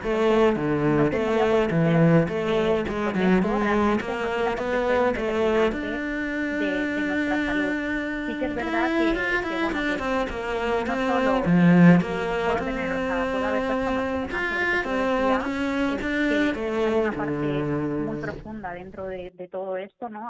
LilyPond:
\new Staff \with { instrumentName = "cello" } { \time 4/4 \tempo 4 = 105 a4 d4 a4 e4 | a4 gis8 fis8 gis4 ais4 | b4 a4 d'2~ | d'2. e'4 |
f'8 e'8 d'8 c'8 ais4 c'4 | f4 ais4 c'2~ | c'4 f'4 c'4 cis'4 | d'4 a4 d2 | }